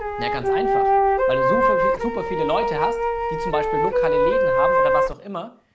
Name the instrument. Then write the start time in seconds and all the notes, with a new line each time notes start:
flute
0.00 G#4
0.43 G4
1.18 C5
1.98 A#4
3.51 A4
3.91 B4
4.30 C5